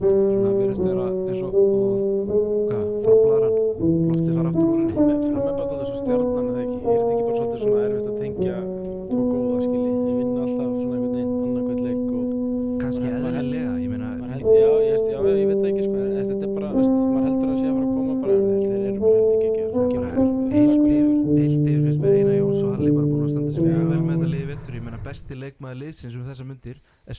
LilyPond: \new Staff \with { instrumentName = "tuba" } { \time 4/4 \tempo 4 = 79 g4 fis4 g4 gis4 | a4 e4 e'8 d'8 cis'4 | b4 ais4 gis4 fis4 | b1~ |
b2. a4 | g2 c'2 | g4 a4 b8 c'8 d'4 | d4 g4 d4 e4 | }